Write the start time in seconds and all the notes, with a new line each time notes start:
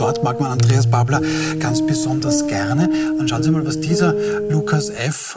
0.00 A#3
0.55 A#2
1.11 D#3
1.65 D#4
2.24 D4
2.76 D#4
3.34 D#3
3.87 G#3